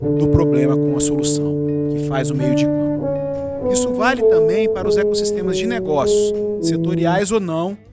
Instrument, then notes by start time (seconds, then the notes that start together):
tuba
0.01 D3
2.38 D4
3.01 C#4
3.61 B3
4.18 A3
4.82 G#3
5.41 F#3
5.99 G#3
6.59 E3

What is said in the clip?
do problema com a solução, que faz o meio de campo. Isso vale também para os ecossistemas de negócios, setoriais ou não,